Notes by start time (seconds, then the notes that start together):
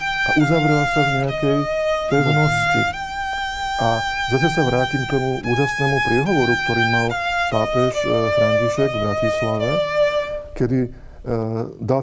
0.00 G5
0.40 F5
1.28 D#5
2.10 F5
2.92 G5
5.43 G#5
6.25 G5
7.09 F5
7.51 D#5
7.94 D5
8.76 D#5
9.59 D5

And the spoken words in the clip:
a uzavrela sa v nejakej pevnosti. A zase sa vrátim k tomu úžasnému priehovoru, ktorý mal pápež e, František v Bratislave, kedy e, dal